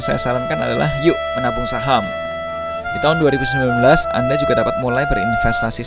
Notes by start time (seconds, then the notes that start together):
0.01 E5
2.83 F5
3.25 G5
3.66 F5
4.03 E5
4.87 F5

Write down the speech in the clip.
saya sarankan adalah yuk menabung saham. Di tahun 2019 Anda juga dapat mulai berinvestasi